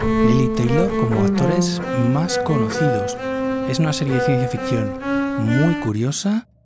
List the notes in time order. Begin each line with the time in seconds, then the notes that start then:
0.00 A3
0.66 A#3
0.89 A3
1.14 G3
1.37 F3
1.82 C4
2.27 B3
2.47 A3
2.72 B3
3.17 C4
4.10 B3
4.56 C4
5.01 C#4
5.46 D4